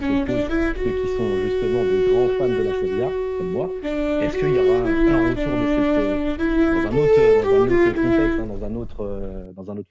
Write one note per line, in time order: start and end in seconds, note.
0.00 0.26 C#4
0.27 0.49 D4
0.49 0.75 E4
0.75 3.82 F#4
3.82 4.33 D4
4.33 4.84 F#4
4.84 5.35 E4
5.35 6.38 D4
6.38 6.89 E4
6.92 7.43 A4
7.43 7.68 G4
7.68 7.93 F4
7.94 8.46 E4